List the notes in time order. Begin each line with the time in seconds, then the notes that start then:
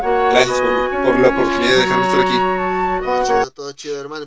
0.00 A#3 F#4 C#5 F#5
0.46 B3 D#5 G#5
0.91 C#4 C#5
1.32 F4
1.74 F#3 F#4 A#5
2.58 A5
3.01 B3 D#5 F#5
3.27 A#3 C#5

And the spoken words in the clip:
Gracias por, por la oportunidad de dejarme estar aquí. Todo chido, todo chido, hermano.